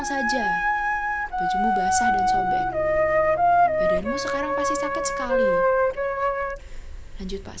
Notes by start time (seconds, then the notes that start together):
0.00 G#5
1.30 F#5
2.72 D#5
3.36 F5
3.67 D#5
4.04 C#5
5.28 C5
5.95 C#5